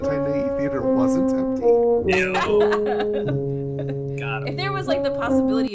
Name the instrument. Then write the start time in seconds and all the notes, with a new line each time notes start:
tuba
0.00 C#4
0.81 C4
1.61 A#3
2.04 F#3
2.45 G#3
3.24 C#3
4.86 C#4
5.27 C4